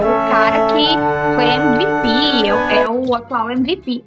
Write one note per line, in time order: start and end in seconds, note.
0.00 0.81 A3
0.00 0.81 C#4
0.00 2.47 A4
0.00 0.82 E5
0.81 2.03 D3
0.81 2.85 D4
0.81 2.46 F#5
2.06 2.27 D4
2.27 2.46 C#4
2.46 2.86 B3
2.46 2.86 B4
2.46 2.86 G#5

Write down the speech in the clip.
o cara que foi MVP, é, o- é o atual MVP.